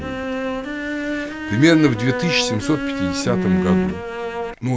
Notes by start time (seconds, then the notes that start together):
0.00 C4
0.64 D4
1.28 D#4
1.94 B3
2.59 C#4
3.25 F#3
3.89 A#3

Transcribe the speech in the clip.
выводам. Примерно в 2750 году ну